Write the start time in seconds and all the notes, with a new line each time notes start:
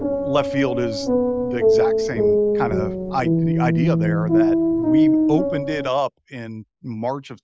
0.00 C#4
1.06 B3
1.59 A3
2.16 G#3
2.70 F#3
3.21 E3
4.29 E4
4.82 D#4
5.35 C#4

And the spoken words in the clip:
Left field is the exact same kind of idea there that we opened it up in March of